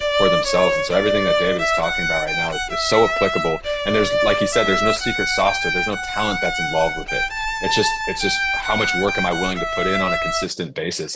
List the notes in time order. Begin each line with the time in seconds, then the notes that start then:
0.00 D5
0.44 C#5
0.91 D5
1.58 E5
1.82 F#5
2.26 G5
2.52 F#5
2.69 E5
3.64 D5
4.52 E5
4.99 F#5
5.45 G5
5.92 F#5
7.07 G5
7.30 A5
8.19 G5
8.62 F#5
9.07 G5
9.31 F#5
9.56 E5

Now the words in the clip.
for themselves. And so everything that David is talking about right now is, is so applicable. And there's, like he said, there's no secret sauce to it. There's no talent that's involved with it. It's just, it's just how much work am I willing to put in on a consistent basis?